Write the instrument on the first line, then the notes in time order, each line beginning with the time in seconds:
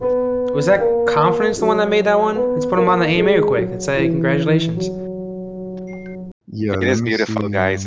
tuba
0.00 B3
0.78 A#3
1.59 F#3
2.35 B3
2.75 A#3
3.16 G#3
3.56 F#3
3.96 E3
4.75 F#3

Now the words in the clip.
Was that Confidence the one that made that one? Let's put him on the AMA real quick and say congratulations. Yeah, It let is me beautiful, see, guys.